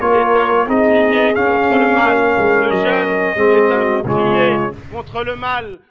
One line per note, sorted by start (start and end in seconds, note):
0.00 0.67 A#3
0.00 0.66 F4
0.00 0.66 A#4
0.00 0.68 C#5
0.66 1.35 C4
0.66 1.34 D#4
0.66 2.01 G#4
0.66 1.35 D#5
1.34 3.36 C#4
1.34 1.69 C#4
1.34 2.69 F5
1.69 2.02 C4
2.02 2.36 A#3
2.02 3.36 A#4
2.37 2.70 G#3
2.69 3.36 F#3
2.69 4.04 D#5
3.36 4.03 G#3
3.36 4.03 C4
3.36 3.70 G#4
3.71 4.05 F#4
4.04 4.72 C#3
4.04 4.72 G#3
4.04 4.73 F4
4.04 4.74 C#5